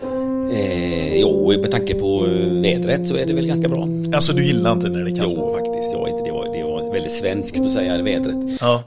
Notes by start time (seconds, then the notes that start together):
0.01 C4
1.09 G3
2.15 F3
3.21 E3
4.29 F3
5.36 A#3
7.54 C4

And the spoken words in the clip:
Eh, jo, med tanke på eh, vädret så är det väl ganska bra. Alltså du gillar inte när det är kallt? Jo, faktiskt. Inte, det, var, det var väldigt svenskt att säga vädret. Ja.